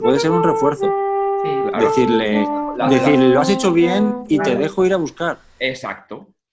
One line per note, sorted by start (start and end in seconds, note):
0.00 0.12 A4
0.13 0.25 A#4
0.25 0.75 A4
0.75 1.74 G4
1.74 2.24 A4
2.29 2.76 D4
2.76 3.75 C4
3.75 4.25 B3
4.25 4.75 G3